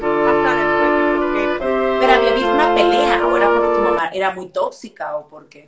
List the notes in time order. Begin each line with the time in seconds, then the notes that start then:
0.00 D3 F4 A4 D5
0.76 D4
1.20 B4
1.59 C4 G4 C5 E5
2.04 A#3
2.38 A3 F4 F5
3.19 A#3 A#4 D5
3.61 A4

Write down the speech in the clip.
Hasta después dije, ok, pues. Pero había habido una pelea, o era porque tu mamá era muy tóxica, o porque.